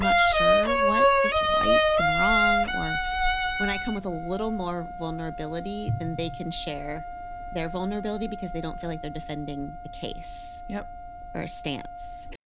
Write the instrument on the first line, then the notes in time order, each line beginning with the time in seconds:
violin
0.02 F5
0.32 D#5
0.65 C#5
1.32 D#5
1.98 F5
2.67 F#5
3.98 F5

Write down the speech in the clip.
not sure what is right and wrong, or when I come with a little more vulnerability, then they can share their vulnerability because they don't feel like they're defending a case Yep. or a stance.